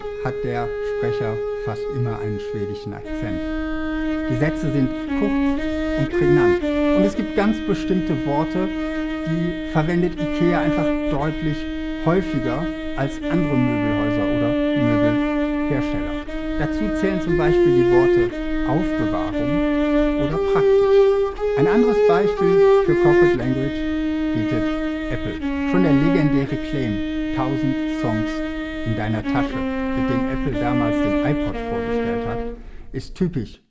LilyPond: \new Staff \with { instrumentName = "viola" } { \time 4/4 \tempo 4 = 59 gis'2. dis'4~ | dis'4 cis'8 dis'8 f'8 d'8 dis'4~ | dis'2 d'4 dis'4~ | dis'4 d'2. |
dis'4 f'4 dis'4 d'4 | g'4 gis'4 g'8 f'8 dis'4~ | dis'4 cis'4 dis'2~ | dis'8. cis'16 c'4 d'4 ais4 | }